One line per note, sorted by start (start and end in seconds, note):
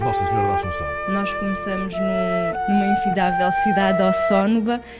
0.00 0.62 G4
0.62 1.88 D5
1.92 2.52 E5
2.52 3.15 F#5
3.17 3.80 G5
3.80 4.41 E5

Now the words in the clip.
Nossa Senhora da Assunção. Nós começamos num, numa infindável cidade ossónoba